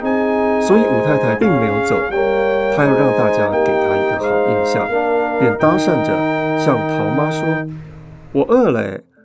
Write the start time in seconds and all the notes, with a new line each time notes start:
0.00 C4 D#4 G#4 G#5
0.71 G#3 C5
1.41 C#4 G#4 F5
2.09 G3 A#3 C#5 G5
2.78 G#3 D#4 C5 G#5
3.50 A#3 G4 G5
4.16 G#3 C5 F5
4.89 A#3 D4 A#4
5.58 D#3 D#4 G5